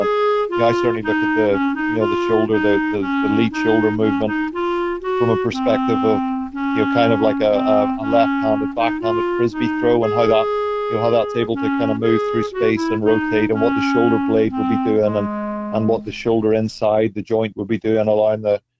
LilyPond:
\new Staff \with { instrumentName = "clarinet" } { \time 4/4 \tempo 4 = 120 gis'4 f'4 dis'4 cis'8 dis'8 | f'4 dis'4 cis'4 dis'4 | cis'8 dis'8 f'4 fis'4 c'4~ | c'4 cis'2 c'4 |
cis'4. dis'8 f'4 dis'4 | gis'2. cis'4 | gis'4 fis'8 e'8 dis'4 cis'4~ | cis'4 c'4 gis2 | }